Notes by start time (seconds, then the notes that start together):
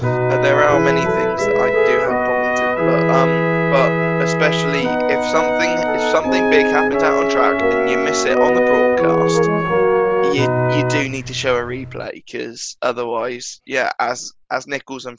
0.00 B2 D#4 F#4 B4
0.68 E3 E4 G#4
1.02 F#3 A4
1.36 G#3 B4 E5
1.72 A3 G#4
2.07 B3 F#4 D#5
2.76 E3 G#4 E5
4.79 B3 D#4 F#5
5.85 A4
6.22 C4 G#4 G#5
6.89 C#4 E5
7.60 A#3 F#4
8.28 B3 D#5
8.98 E3 G#4 C#5
9.31 A#3
9.45 G#3
9.66 F#3 A#3 F#4
10.36 B2 D#4 B4